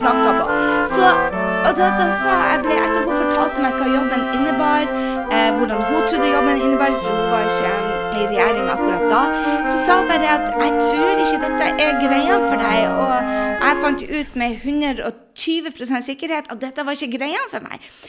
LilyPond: <<
  \new Staff \with { instrumentName = "flute" } { \time 4/4 \tempo 4 = 137 a'4 b'4 c''4 d''4~ | d''4 e''8 d''8 c''4 d''4 | e''2.~ e''8. f''16 | g''8 f''16 g''16 f''2 e''4 |
f''1~ | f''4 g''2 f''4~ | f''4 g''4 gis''4 f''4~ | f''4 dis''2 cis''4 | }
  \new Staff \with { instrumentName = "oboe" } { \time 4/4 e'4 f'4 g'4 a'4 | g'2 a'4 g'4~ | g'1~ | g'4 c''4 d''4 c''4~ |
c''2. d''8 dis''8 | ais'2 c''2 | ais'2 gis'2 | ais'2 gis'2 | }
  \new Staff \with { instrumentName = "clarinet" } { \time 4/4 c'4 d'4 c'8 b8 a4 | b4 c'4 e'4 d'4 | c'1 | d'4 a'4 g'2 |
a'2. ais'4 | f'8 d'8 dis'2. | d'4 dis'2 cis'4~ | cis'2 c'4 f'4 | }
  \new Staff \with { instrumentName = "bassoon" } { \time 4/4 a4 d4 e4 fis4 | g4 c4 a4 b4 | c'2 c4 c'4 | b4 a4 b4 c'4 |
f2. ais8 c'8 | d'8 ais8 dis'8 d'8 c'8 ais8 gis4 | ais4 dis4 c'4 cis'8 c'8 | ais8 gis8 fis4 gis4 cis4 | }
>>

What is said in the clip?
snakka på. Så og da, da, sa jeg ble, Etter hun fortalte meg hva jobben innebar, eh, hvordan hun trodde jobben innebar, for hun var ikke um, i regjeringa akkurat da, så sa hun bare at jeg tror ikke dette er greia for deg. Og jeg fant ut med 120% sikkerhet at dette var ikke greia for meg.